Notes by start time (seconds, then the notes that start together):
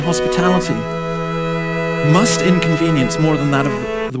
0.00 B3 F#4 B4 D#5
0.62 E3 G#4 E5
3.49 G#3
3.80 A3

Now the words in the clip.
hospitality must inconvenience more than that of the